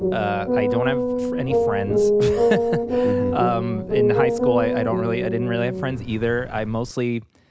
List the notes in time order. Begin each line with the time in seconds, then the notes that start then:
0.00 F#3
0.46 B3
1.49 A#3
1.88 G#3
2.36 A#3
2.90 B3
3.38 F#3
3.89 G#3
4.14 A#3
4.39 B3
4.89 F#3